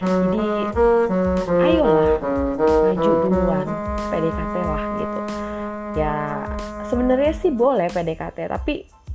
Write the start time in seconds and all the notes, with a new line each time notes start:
0.01 F#3
0.36 G#3
0.74 A#3
1.08 F#3
1.46 F3
1.81 D#3
2.20 C#3
2.57 D#3
2.95 E3
3.29 F#3
3.65 G#3